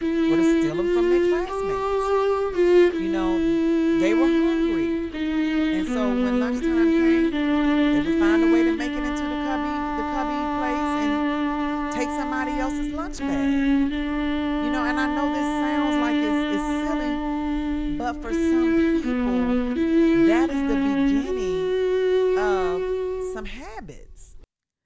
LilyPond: \new Staff \with { instrumentName = "viola" } { \time 4/4 \tempo 4 = 82 e'4 f'4 g'4. f'8 | e'2. dis'4 | b4 e'4 d'4 e'4 | d'1~ |
d'2 cis'4 d'4~ | d'1~ | d'4 e'4 b4 e'4 | cis'4 fis'2. | }